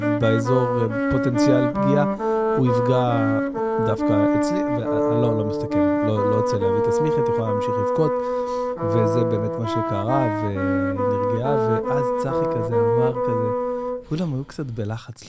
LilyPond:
\new Staff \with { instrumentName = "bassoon" } { \time 4/4 \tempo 4 = 137 d'8 cis'8 b4 cis'4 d'4 | g4 a4 b4 cis'4 | a4 d'2 d4~ | d4 d'4 b4 ais4~ |
ais4 b2. | e2 e'4 dis'4 | cis'4 b4 a4 b4 | e4 ais4 b2 | }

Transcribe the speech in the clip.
באזור אה, פוטנציאל פגיעה, הוא יפגע דווקא אצלי, ואני לא, לא מסתכן, לא, לא יוצא להביא את הסמיכת, יכולה להמשיך לבכות, וזה באמת מה שקרה, והיא נרגעה, ואז צחי כזה אמר כזה, כולם היו קצת בלחץ,